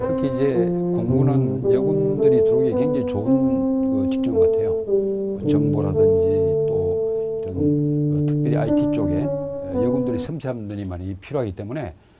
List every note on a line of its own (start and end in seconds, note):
0.00 0.53 C4
0.53 1.07 F3
1.07 1.61 C3
1.63 2.17 G3
2.18 2.71 A3
2.71 3.25 B3
3.25 4.32 C4
4.32 4.86 A3
4.86 5.41 G3
5.44 5.93 D3
5.93 7.55 A3
7.57 8.65 D3
8.67 9.21 D4
9.21 9.73 C#4
9.73 10.27 B3